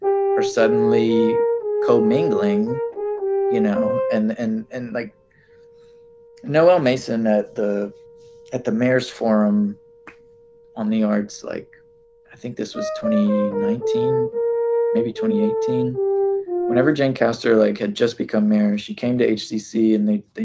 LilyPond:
\new Staff \with { instrumentName = "horn" } { \time 4/4 \tempo 4 = 113 g'4 gis'4 ais'4 gis'4~ | gis'4 ais'8 gis'8 g'4 c''4 | ais'1~ | ais'1~ |
ais'1~ | ais'1 | dis''8 d''8 c''8 ais'8 a'4 ais'4~ | ais'8 a'4. g'4 f'4 | }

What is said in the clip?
are suddenly commingling you know and and and like noel mason at the at the mayor's forum on the arts like i think this was 2019 maybe 2018 whenever Jane Castor like had just become mayor, she came to HCC and they they